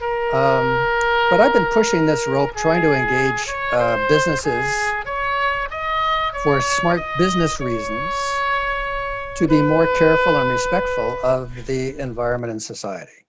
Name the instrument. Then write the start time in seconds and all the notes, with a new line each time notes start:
oboe
0.00 A#4
2.54 G#4
3.47 C#5
3.78 C5
4.44 G#4
5.05 C#5
5.70 D#5
6.32 C#5
6.95 D#5
7.59 C#5
9.48 B4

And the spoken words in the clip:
Um, but I've been pushing this rope, trying to engage uh, businesses for smart business reasons to be more careful and respectful of the environment and society.